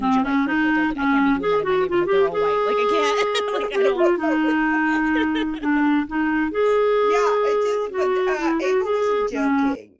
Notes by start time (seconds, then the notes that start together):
0.00 C4
0.23 C#4
0.46 D#4
0.95 C#4
1.40 G#4
1.63 F#4
1.88 F4
2.06 G4
2.31 G#4
3.72 G4
3.95 F4
4.17 D#4
5.60 D4
6.07 D#4
6.51 G#4
7.90 F#4
8.37 E4
8.60 F#4
8.83 G#4
9.30 C#4